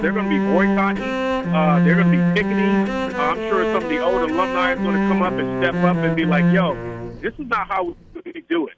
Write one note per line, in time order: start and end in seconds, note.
0.00 0.95 G3
0.99 1.44 C4
1.44 2.39 F3
2.40 2.87 G3
2.87 3.10 C4
3.11 3.35 B3
3.35 3.81 A3
3.81 4.29 B3
4.29 4.77 C4
4.77 5.24 G3
5.26 5.72 C3
5.72 5.94 F3
5.94 6.18 E3
6.21 6.67 F3
6.67 7.14 A#2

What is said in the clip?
They're going to be boycotting. Uh, they're going to be picketing. Uh, I'm sure some of the old alumni is going to come up and step up and be like, "Yo, this is not how we do it.